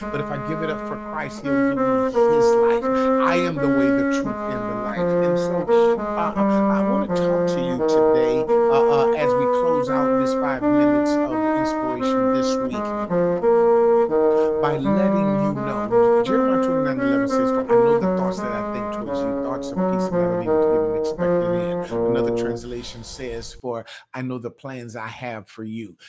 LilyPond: \new Staff \with { instrumentName = "bassoon" } { \time 4/4 \tempo 4 = 85 gis2 cis'8 c'8 ais4 | c'4 cis'4 gis4 f4 | ais8 gis8 g4 f4 dis4 | ais4 b4 c'4 d'4 |
dis'4 c'4 gis8 f8 ais4 | dis4 g4 gis8 ais8 c'4 | cis'8 c'8 ais8 fis8 gis4 cis4 | fis8 f8 dis4 f4 ais,4 | }